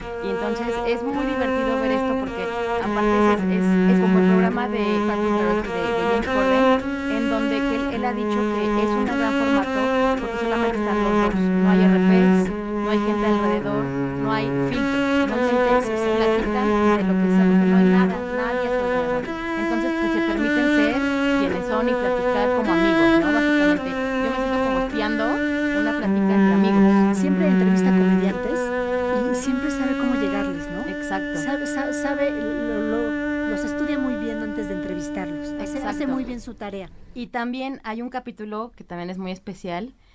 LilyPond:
\new Staff \with { instrumentName = "cello" } { \time 4/4 \tempo 4 = 53 ais4 c'4 ais8 gis8 fis4 | gis4 ais8 c'8 cis'4 gis4 | cis'8 c'8 ais8 gis8 fis4 gis4 | cis4 cis'8 b8 a8 gis8 fis4 |
b4 e'4 d'8 cis'8 b4 | e'8 d'8 c'4 d'4 g4 | fis4 b4 cis'4 d'4~ | d'1 | }